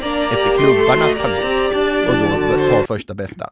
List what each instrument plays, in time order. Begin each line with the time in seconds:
0.00 cello A#3, viola D4, violin D5 A#5
0.30 viola G4
0.57 cello A3, violin D#5 C6
0.71 violin A4
0.88 viola F#4
1.03 violin D#5
1.13 cello A#3, viola G4, violin D5 A#5
1.42 cello C4
1.72 cello D4, violin A5
2.27 cello D3, viola F#4
2.57 violin C5